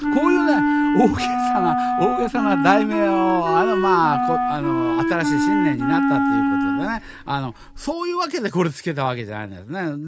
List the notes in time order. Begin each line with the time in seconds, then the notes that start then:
0.00 D4
1.14 B3
2.32 C#4
2.87 E4
3.42 F#4
4.00 B3
4.59 E4
5.19 D4
5.76 C#4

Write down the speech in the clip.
こういうね、大げさな、大げさな題名を、あの、まあ、こあの、新しい新年になったっていうことでね、あの、そういうわけでこれつけたわけじゃないんですね。